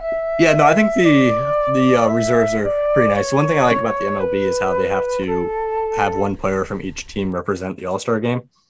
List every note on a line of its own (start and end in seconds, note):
0.00 1.03 E5
1.03 2.07 D5
2.07 2.59 E5
2.64 3.15 D5
3.15 4.19 C#5
4.19 5.24 B4
5.26 6.32 A4